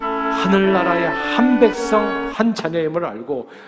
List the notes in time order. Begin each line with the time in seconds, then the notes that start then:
0.00 A3 C#4 E4 A4
0.60 C#4 E4 A4 E5
1.14 D4 F#5
1.48 B4
1.73 A#3 C#4 C#5